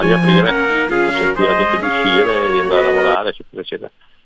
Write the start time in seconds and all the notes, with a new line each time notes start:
0.00 F3 F4 C#5 G#5
0.22 D#4 C5
0.43 A#3 C#4 A#4 F#5
0.69 D#4
0.88 C#4 F4 G#4 F5
1.13 F#4 A#4
1.34 F#3 G#4 C5 D#5
1.60 G#3
1.79 C#4 C#5 F5
2.26 A#3 C#5
2.48 F#4
2.72 B3 B4 D#5
2.96 A#4